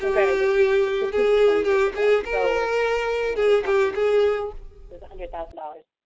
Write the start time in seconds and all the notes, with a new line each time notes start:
0.00 G4
1.12 G#4
1.64 G4
1.95 G#4
2.25 A#4
3.35 G#4
3.65 G4
3.95 G#4